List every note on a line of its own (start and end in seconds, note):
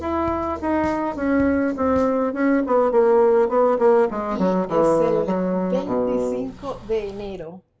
0.00 0.58 E4
0.61 1.15 D#4
1.15 1.74 C#4
1.76 2.33 C4
2.33 2.62 C#4
2.66 2.91 B3
2.91 3.48 A#3
3.48 3.77 B3
3.78 4.08 A#3
4.10 4.38 G#3
4.38 4.67 F#3
4.68 5.26 E3
5.26 5.84 F#3
5.85 6.43 B2